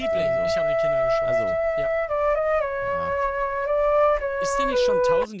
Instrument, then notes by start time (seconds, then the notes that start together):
flute
0.00 E5
2.09 D5
2.34 D#5
2.61 C#5
3.66 D5
4.20 C#5
4.71 B4